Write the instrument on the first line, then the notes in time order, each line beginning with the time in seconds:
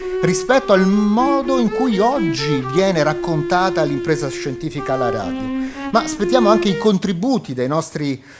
viola
0.00 F#4
0.48 G4
1.18 E4
1.45 F4
1.66 A4
1.91 A#4
2.15 E4
2.37 A4
2.62 G4
2.84 F4
4.77 G4
5.20 C4
5.73 C#4
5.94 D#4
6.20 F4
6.67 A#4